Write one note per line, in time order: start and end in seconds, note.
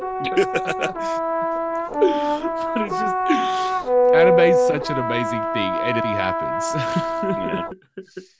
0.00 0.94 F#4
0.94 1.91 E4
1.92 2.39 D4
2.39 2.88 E4
2.89 3.83 F#4
3.83 4.80 B3
4.81 7.71 E4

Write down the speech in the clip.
but it's just anime is such an amazing thing. Anything happens. Yeah.